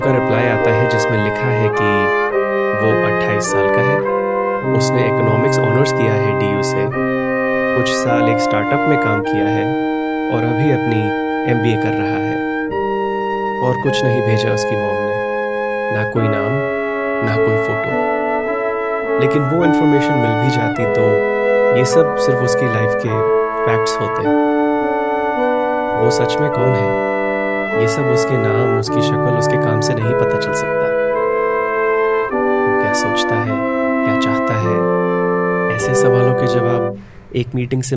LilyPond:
<<
  \new Staff \with { instrumentName = "trumpet" } { \time 4/4 \tempo 4 = 52 c''4. d''8 dis''4 d''8 c''8~ | c''2 dis''4 f''4 | g''2. ais''4 | gis''2 e''2~ |
e''4 fis''4 e''4 d''4 | cis''4 fis''2 e''4~ | e''4 d''4 b'4 c''4 | d''4 e''4 d''2 | }
  \new Staff \with { instrumentName = "horn" } { \time 4/4 g'4 gis'4 c''4 b'4 | g'2 c''4. ais'8~ | ais'1 | c''2 gis'4 a'4~ |
a'2 b'2 | a'2 b'2 | a'8 g'8 fis'4 b'4. a'8 | g'8 f'8 e'4 a'4 g'8 f'8 | }
  \new Staff \with { instrumentName = "trombone" } { \time 4/4 dis'4. f'8 g'8 gis'8 d'8 f'8 | dis'2 g'4 f'4 | dis'1~ | dis'2 cis'4. d'8 |
e'8 cis'8 d'4 b2 | e'4 d'2. | cis'4 d'4 e'2 | d'4 c'2 b4 | }
  \new Staff \with { instrumentName = "tuba" } { \time 4/4 c'8 ais8 gis4 g8 f8 g4 | c2 c'4 d'4 | dis'2. g4 | gis2 cis'4 a8 b8 |
cis'8 a8 d'4 gis2 | a4 d'8 cis'8 b8 a8 g4 | a4 d4 gis4 a4 | b4 c'4 f4 g4 | }
>>